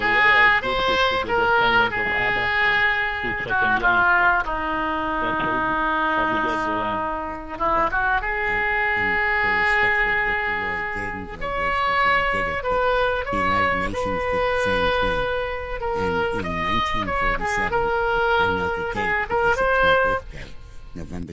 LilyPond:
\new Staff \with { instrumentName = "oboe" } { \time 4/4 \tempo 4 = 95 gis'4 c''4 ais'4 gis'4~ | gis'4. fis'8 f'4 dis'4~ | dis'1 | e'8 fis'8 gis'2.~ |
gis'2 cis''2 | b'4 cis''4 b'2~ | b'4 ais'4 dis''4 cis''8 gis'8 | ais'2 gis'8 ais'8 c''4 | }